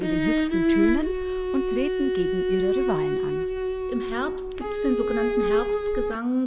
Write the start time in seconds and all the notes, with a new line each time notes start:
0.01 D#4
0.50 E4
1.03 F#4
4.60 G#4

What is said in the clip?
in den höchsten Tönen und treten gegen ihre Rivalen an. Im Herbst gibt es den sogenannten Herbstgesang.